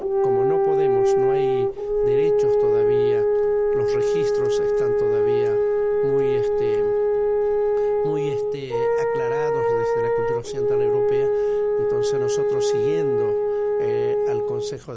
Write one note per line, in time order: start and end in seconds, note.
0.00 1.74 G4
1.76 8.70 G#4
8.70 10.43 A#4
10.44 14.79 G#4